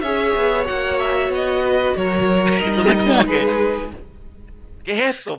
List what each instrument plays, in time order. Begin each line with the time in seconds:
0.00 cello C#4, viola G#4, violin C#5 E5
0.35 cello B3
0.64 cello A#3, viola F#4, violin F#5
0.99 violin E5
1.28 cello B3, violin D#5
1.65 violin B4
1.96 cello F#3, violin A#4 C#5
2.60 cello G3, viola D#4, violin D#5
3.26 cello G#3, violin G#4 B4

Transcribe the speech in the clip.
If you wanna reply, say reply. Entonces, como que, ¿qué es esto?